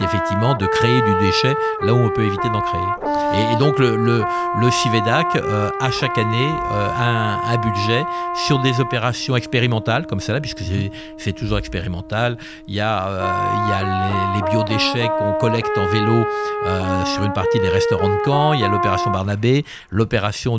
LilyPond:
\new Staff \with { instrumentName = "trombone" } { \time 4/4 \tempo 4 = 100 e'4 a'2 g'4 | f'4 d'4 g'4 f'4~ | f'4 g'4 f'2~ | f'2. dis'4~ |
dis'1~ | dis'2 f'4 fis'8 f'8 | dis'8 cis'8 dis'4 gis'2 | cis'4 ais'4 gis'8 fis'8 f'4 | }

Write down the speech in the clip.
effectivement de créer du déchet là où on peut éviter d'en créer. Et, donc le, le, le CIVEDAC, euh, à chaque année, un, un, budget sur des opérations expérimentales comme celle-là, puisque c'est toujours expérimental. Il y a, euh, il y a les, biodéchets qu'on collecte en vélo euh, sur une partie des restaurants de Caen. Il y a l'opération Barnabé, l'opération